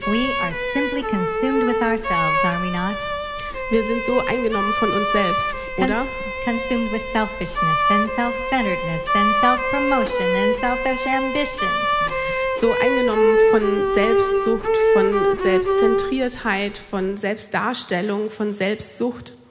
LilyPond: \new Staff \with { instrumentName = "viola" } { \time 4/4 \tempo 4 = 119 cis''4 b'4 a'2 | cis''4 d''2 c''4~ | c''4 d''2 c''4~ | c''2. d''4 |
c''2 d''4 c''4 | b'4 c''2 d''4 | c''4 b'4 a'4 g'4~ | g'4 a'4 g'8 fis'8 g'4 | }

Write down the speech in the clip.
We are simply consumed with ourselves, are we not? Wir sind so eingenommen von uns selbst, oder? Cons- consumed with selfishness and self centeredness and self promotion and selfish ambition. So eingenommen von Selbstsucht, von Selbstzentriertheit, von Selbstdarstellung, von Selbstsucht.